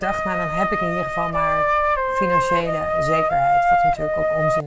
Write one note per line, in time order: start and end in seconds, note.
0.00 1.32 D#5
1.32 1.96 D5
1.96 2.62 C5
2.64 3.29 D#5
3.29 3.95 F5
3.96 4.60 D#5